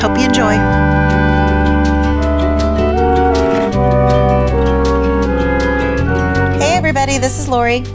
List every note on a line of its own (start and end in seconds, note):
0.00 2.14 G3
0.00 2.92 D4
0.00 2.94 B4
0.00 2.15 G5
2.14 2.92 G#3
2.14 2.92 E5
2.92 3.72 A#3
2.92 3.70 C#4
2.92 5.26 F#4
2.92 3.30 F#5
3.30 3.69 E5
3.70 4.48 B3
3.70 4.50 B3
3.70 4.49 D5
4.49 5.28 A#3
4.49 6.85 C#4
4.49 5.25 C#5
5.25 6.06 F3
5.25 6.04 G#4
5.25 6.03 B4
6.05 6.84 F#3
6.05 6.83 F#4
6.05 6.84 A#4